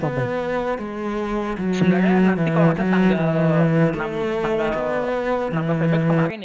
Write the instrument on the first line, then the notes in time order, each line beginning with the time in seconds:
cello
0.00 B3
0.78 G#3
1.58 F#3
2.36 E3
2.78 F#3
3.16 E3
3.93 A3
4.73 B3
5.52 E3